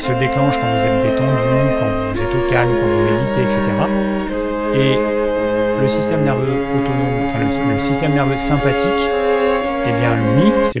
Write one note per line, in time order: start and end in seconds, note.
0.00 2.14 A3
0.00 2.14 C4
0.00 2.15 C5
0.00 1.04 F5
1.04 2.12 D#5
2.14 2.68 A#3
2.14 3.21 F4
2.14 4.31 A#4
2.14 4.28 C#5
2.68 3.19 G#3
3.19 4.26 G3
3.19 6.44 D#4
4.28 5.36 G#3
4.28 8.55 G#4
4.28 6.42 C5
5.37 6.43 G#2
6.43 8.57 C#3
6.43 8.58 C#4
6.43 10.72 F5
8.55 9.10 C#4
8.55 9.62 G#4
8.55 10.16 C#5
9.10 9.64 C4
9.62 10.17 A#3
9.62 10.69 C#4
10.19 10.72 G#3
10.19 10.72 C5